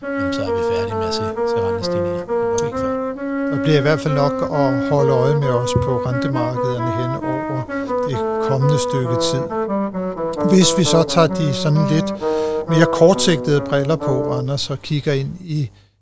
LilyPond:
\new Staff \with { instrumentName = "bassoon" } { \time 4/4 \tempo 4 = 133 cis'4 ais4 a4 ais4 | f4 ais4 c'4 cis'4~ | cis'4 c'4 cis'4 ais4 | b4. cis'8 dis'8 b8 e'4 |
dis'4 cis'8 b8 a4 b4 | e4 a8 g8 fis8 e8 d8 e8 | d8 cis8 fis4 g4 dis4 | e4 b,4 cis4 d4 | }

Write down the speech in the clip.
Jamen, så er vi færdige med at se, se rentestigninger, men nok ikke før. Der bliver i hvert fald nok at holde øje med os på rentemarkederne hen over det kommende stykke tid. Hvis vi så tager de sådan lidt mere kortsigtede briller på, Anders, og kigger ind i